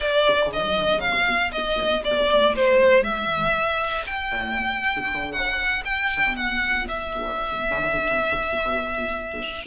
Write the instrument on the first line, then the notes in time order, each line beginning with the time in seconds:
violin
0.00 D5
0.52 D#5
1.00 F5
1.52 D#5
2.04 D5
2.55 C5
3.03 E5
4.06 G5
5.32 F#5
5.84 G5
6.36 F#5
6.88 E5